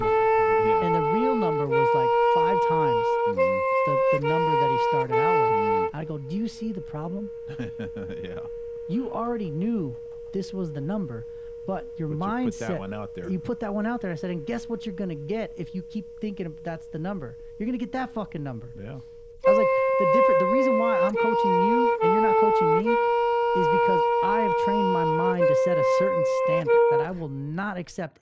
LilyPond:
\new Staff \with { instrumentName = "saxophone" } { \time 4/4 \tempo 4 = 71 a'2 ais'2 | c''4 ais'4 a'4 ais'4~ | ais'1~ | ais'1~ |
ais'1~ | ais'2. c''4~ | c''4 ais'4 a'4 ais'4~ | ais'2 c''4. ais'8 | }